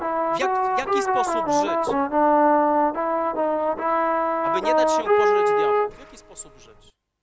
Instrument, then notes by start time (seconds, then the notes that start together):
trombone
0.00 E4
0.41 F#4
0.87 G4
1.06 F#4
1.27 E4
1.46 D4
1.66 E4
1.90 C#4
2.10 D4
2.94 E4
3.35 D#4
3.78 E4
4.63 D#4
5.06 G#4